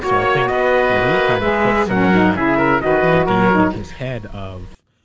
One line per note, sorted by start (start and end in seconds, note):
0.00 0.49 A#3
0.00 1.40 F#4
0.00 0.47 C#5
0.00 0.50 C#5
0.47 0.95 B3
0.47 1.87 B4
0.47 1.40 D#5
0.97 1.41 A#3
1.40 1.86 G#3
1.40 1.87 G#4
1.40 1.87 E5
1.86 2.32 F#3
1.86 2.13 C#4
1.86 2.33 A#4
1.86 2.35 F#5
2.13 2.36 D#4
2.35 2.81 C#3
2.35 2.80 E4
2.35 2.57 G#4
2.35 2.81 E5
2.57 2.80 A#4
2.80 3.02 D#3
2.80 3.50 F#4
2.80 3.25 B4
2.80 3.26 D#5
3.02 3.25 E3
3.25 3.72 F#3
3.25 3.72 A#4
3.25 3.73 C#5
3.51 3.75 D#4